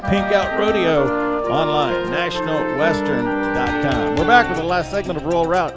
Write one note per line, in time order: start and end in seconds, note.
0.00 0.48 G3
0.00 0.46 A#3
0.00 0.93 G4
0.00 0.94 D#5
0.48 0.94 A3
0.48 0.95 C4
0.93 1.86 A#3
0.93 1.41 D4
0.93 1.39 F4
0.93 1.86 D5
1.42 2.32 F4
1.42 2.33 A#4
1.87 2.79 F3
1.87 2.77 C5
2.32 2.78 D#4
2.32 3.24 A4
2.77 3.25 G3
2.77 4.63 D4
2.77 3.69 A#4
3.24 3.71 G2
3.24 4.16 G4
3.71 4.64 D3
3.71 4.63 A4
4.20 4.67 F#4